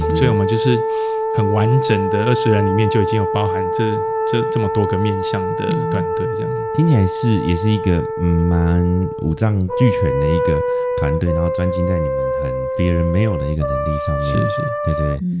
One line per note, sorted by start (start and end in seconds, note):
0.00 9.66 A4
9.68 11.25 B4
11.25 13.60 C5
13.60 15.18 D5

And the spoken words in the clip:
所以我们就是很完整的二十人里面就已经有包含这这这么多个面向的团队，这样。听起来是也是一个嗯蛮五脏俱全的一个团队，然后专精在你们很别人没有的一个能力上面。是是，对对对。